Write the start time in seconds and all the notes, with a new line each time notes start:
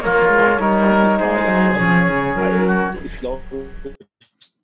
0.00 A#3 F4 A#4 C#5
0.29 G#3
0.59 G3 D#4 A#4
1.18 G#3 G#4 C5
1.46 F#3
1.76 F3 C#4 C#5
2.08 C#3
2.35 F#3 A#4
2.66 F#4